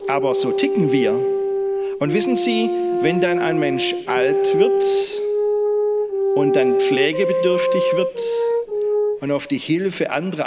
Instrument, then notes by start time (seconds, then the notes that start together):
horn
0.00 G4
2.02 F4
4.04 G4
5.08 G#4
6.08 G4
7.11 C5
8.14 A#4
8.68 G#4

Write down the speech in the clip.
aber so ticken wir. Und wissen Sie, wenn dann ein Mensch alt wird und dann pflegebedürftig wird und auf die Hilfe anderer